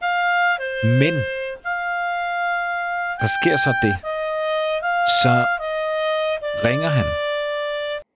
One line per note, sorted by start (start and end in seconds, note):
0.01 0.58 F5
0.58 1.58 C5
1.64 3.17 F5
3.17 3.97 G5
4.03 4.81 D#5
4.81 5.58 F5
5.58 6.38 D#5
6.41 8.01 D5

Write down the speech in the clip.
Men der sker så det, så ringer han